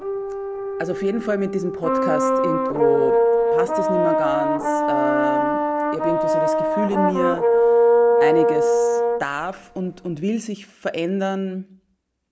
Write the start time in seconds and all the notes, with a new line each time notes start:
0.00 G4
1.82 C4
2.76 A#3
3.67 D#4
4.62 D4
5.98 D#4
6.93 D4
7.13 C4
7.37 A#3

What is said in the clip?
also auf jeden Fall mit diesem Podcast irgendwo passt es nicht mehr ganz. Ähm, ich habe irgendwie so das Gefühl in mir, einiges darf und, und will sich verändern.